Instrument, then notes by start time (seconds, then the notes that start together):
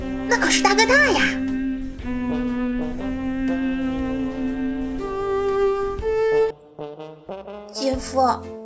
viola
0.00 C4
2.04 B3
2.99 C4
4.99 G4
6.01 A4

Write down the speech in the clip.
那可是大哥大呀！姐夫，